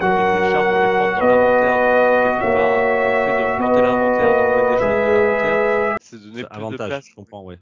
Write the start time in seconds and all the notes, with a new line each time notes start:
0.00 F#3 F#4 A#4 F#5
1.17 B3 B4 D#5
2.39 A#3 C#5 E5
3.58 B3 B4 D#5
4.19 A#3
4.79 G#3 G#4 E5